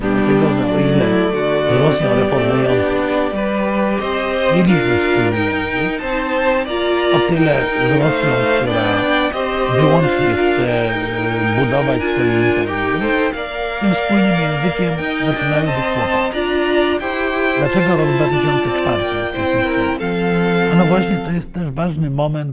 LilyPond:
<<
  \new Staff \with { instrumentName = "violin" } { \time 4/4 \tempo 4 = 90 g'4 d''2.~ | d''2 dis''4 f''4 | g''4 a''4 ais''4 g''4 | f''4 g''4 dis''4 f''4 |
g''2 gis''4 g''4 | f''2~ f''8 g''4 a''8~ | a''8 ais''4 g''4 a''4.~ | a''8 g''4. f''2 | }
  \new Staff \with { instrumentName = "violin" } { \time 4/4 d'4. e'8 fis'4 g'4~ | g'4 b'4 c''4 ais'4~ | ais'4 c''4 d''4 ais'4 | c''4 d''4 c''4. ais'8~ |
ais'2.~ ais'8 c''8 | d''2~ d''8 dis''4.~ | dis''8 d''4 c''2 d''8~ | d''4 c''8 ais'8 a'2 | }
  \new Staff \with { instrumentName = "viola" } { \time 4/4 b4 a4. b16 c'16 b8 c'8 | d'4 g'2 f'4 | dis'2 f'4 dis'4~ | dis'4 d'4 g'4 f'4 |
dis'2 f'4 g'8 a'8 | ais'2.~ ais'8 c''8~ | c''8 f'4 g'4 f'4.~ | f'4 e'4 c'2 | }
  \new Staff \with { instrumentName = "cello" } { \time 4/4 g4 fis4 d4 g8 a8 | b4 g4 c'4 d'4 | dis'4 c'4 ais4 dis'4 | a4 b4 c'4 d'4 |
dis'2 d'4 dis'4 | ais2~ ais8 dis'8 d'8 c'8~ | c'8 d'4 e'4 f'8 e'8 d'8 | c'8 ais8 c'4 f2 | }
>>